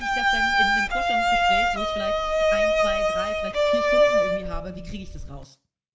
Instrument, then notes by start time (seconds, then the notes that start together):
violin
0.00 G5
0.90 F5
1.76 D#5
3.54 D5